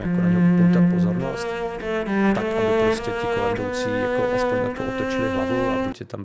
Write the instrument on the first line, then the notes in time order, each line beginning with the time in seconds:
cello
0.03 F3
1.20 A#3
1.80 A3
2.06 G3
2.37 A3
2.97 A#3
3.56 B3
4.76 C4